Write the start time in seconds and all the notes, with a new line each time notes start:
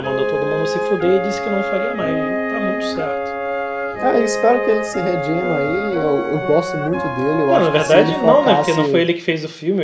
0.00 G#3 G#4 C5 G#5
1.00 C#4 C#5 F5
1.95 D#5
2.02 C4
2.95 C#4 C#5 F5
3.95 G#3 C5 D#5
4.91 C#4 C#5 F5
5.42 B3
5.67 C#4
5.91 A#3 C#4 F#5
6.40 F#3 F#4
6.92 C#4 F4 G#5
7.86 F#3 F#4 A#5
8.39 F4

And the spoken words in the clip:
Mandou todo mundo se fuder e disse que não faria mais. E tá muito certo. Ah, eu espero que ele se redima aí. Eu, eu gosto muito dele. Eu não, acho na verdade ele não, né? focasse- Porque não foi ele que fez o filme.